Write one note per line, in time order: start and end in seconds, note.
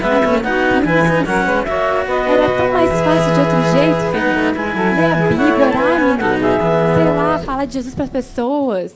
0.00 0.23 G#3
0.00 0.21 B3
0.00 0.41 B4
0.00 0.41 E5
0.25 0.43 A3
0.25 0.43 C#4
0.42 0.83 B3
0.42 0.85 D#4
0.42 0.85 F#4
0.42 0.83 F#5
0.83 1.24 E3
0.83 1.05 E4
0.83 1.26 B4
0.83 1.24 G#5
1.07 1.25 D#4
1.25 1.46 F#3
1.25 1.66 C#4
1.25 1.45 A#4
1.25 1.64 F#5
1.45 1.66 G#3
1.45 1.65 B4
1.64 2.06 A#3
1.64 2.90 F#4
1.64 2.07 C#5
1.64 2.05 E5
2.06 2.47 B3
2.06 4.74 B4
2.06 2.70 D#5
2.47 2.88 B2
2.70 4.12 E5
2.90 4.13 E3
2.90 4.13 G#4
4.12 4.34 B3
4.12 4.53 D#4
4.12 4.53 F#5
4.34 4.55 A3
4.53 4.75 G#3
4.53 5.97 E4
4.53 5.36 G#5
4.75 4.95 F#3
4.75 4.95 A4
4.95 5.36 E3
4.95 5.15 B4
5.17 5.35 G#4
5.35 5.78 A3
5.35 5.76 C#5
5.35 5.57 F#5
5.58 5.68 G#5
5.69 5.77 A5
5.76 6.17 B3
5.76 6.17 B4
5.76 6.18 G#5
5.99 6.20 C#4
6.17 6.58 B2
6.17 6.60 D#4
6.17 6.38 A4
6.17 6.38 F#5
6.38 7.40 G#4
6.38 7.44 E5
6.59 7.41 E3
6.59 7.42 B3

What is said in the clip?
Ai, meu Deus do céu. Era tão mais fácil de outro jeito, Fernanda. Ler a Bíblia, orar, menina. Sei lá, falar de Jesus para as pessoas.